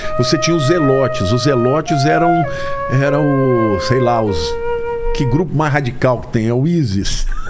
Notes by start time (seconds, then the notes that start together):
0.00 D#5
1.86 F5
2.43 C#5
3.04 C5
4.26 A#4